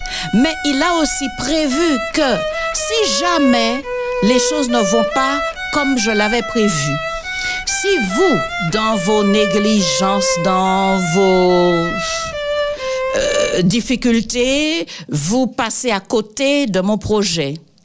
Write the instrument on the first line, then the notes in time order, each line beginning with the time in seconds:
violin
0.00 F#5
1.70 E5
2.14 D#5
2.53 E5
2.76 D#5
2.97 C#5
3.82 B4
4.68 D5
5.10 E5
5.55 F#5
5.96 G5
6.39 E5
7.22 F#5
7.67 G5
8.09 E5
8.49 F5
8.71 E5
8.91 D5
9.78 C5
10.64 F5
11.48 E5
12.32 D5
12.78 C5
13.20 D5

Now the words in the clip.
Mais il a aussi prévu que si jamais les choses ne vont pas comme je l'avais prévu, si vous, dans vos négligences, dans vos euh, difficultés, vous passez à côté de mon projet,